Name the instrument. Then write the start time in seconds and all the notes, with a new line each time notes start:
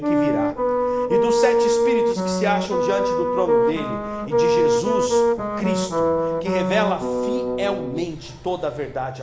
bassoon
0.00 D4
0.55 B3
1.08 A#3
2.14 F#3
2.69 B3
3.46 A#3
3.74 G#3
4.30 A#3
4.82 B3
5.08 A#3
5.37 G#3
5.62 F#3
5.89 E3
6.44 F#3
6.97 B2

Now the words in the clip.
que virá. E dos sete espíritos que se acham diante do trono dele, e de Jesus, o Cristo, que revela fielmente toda a verdade